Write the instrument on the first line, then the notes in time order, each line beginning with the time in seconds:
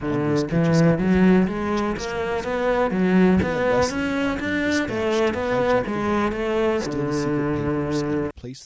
cello
0.00 D3
0.51 E3
0.98 F#3
1.47 G#3
1.96 A#3
2.44 B3
2.90 F#3
3.42 B3
3.89 C#4
4.39 D4
4.88 A3
5.33 B3
5.87 G#3
6.32 A3
6.85 D3